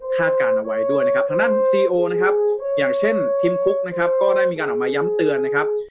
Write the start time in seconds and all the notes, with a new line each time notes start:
0.00 C5
0.64 C#5
1.29 C5
1.94 G#4
2.58 C#5
3.90 C5
4.55 G#4